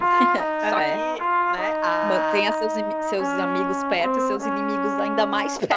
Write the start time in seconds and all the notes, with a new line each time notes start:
0.00 F4
0.38 D#4
1.19 F4
1.58 D#4
3.18 C#4
4.01 C4
4.39 C#4